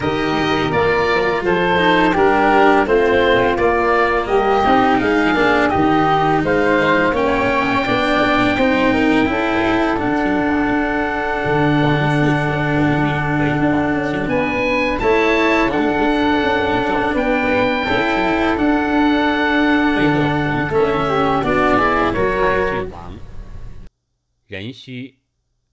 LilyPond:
<<
  \new Staff \with { instrumentName = "oboe" } { \time 4/4 \tempo 4 = 84 dis''4 d''4 c''4 ais'4 | c''4 d''4 dis''4 f''4 | dis''4 f''4 g''2~ | g''2 fis''2~ |
fis''1 | gis''4 a''4 fis''2 | g''2 fis''2~ | fis''4 e''4 d''4 cis''4 | }
  \new Staff \with { instrumentName = "flute" } { \time 4/4 ais'2 a'4 g'4 | f'2 g'4 gis'4 | g'4 c''4 cis''4 d''4 | c''8 ais'8 a'2.~ |
a'1 | b'4 cis''4 a'2 | b'4 a'2.~ | a'4. g'8 fis'8 gis'8 ais'4 | }
  \new Staff \with { instrumentName = "cello" } { \time 4/4 g'4 f'4. dis'8 d'4 | c'4 ais4. dis'4 d'8 | dis'2 cis'4 d'4 | dis'4 e'4 d'2~ |
d'1~ | d'4 e'4 d'2~ | d'4 e'4 d'2~ | d'4 cis'4 d'8 e'8 fis'4 | }
  \new Staff \with { instrumentName = "tuba" } { \time 4/4 dis4 ais4 f4 g4 | a4 ais4 g8 c'8 gis8 ais8 | dis4 gis4 ais4 b4 | c'4 cis'4 d'2 |
d2. d'8 cis'8 | b4 a4 d'4 cis'4 | b4 cis'4 d'2 | d4 a4 b4 fis4 | }
>>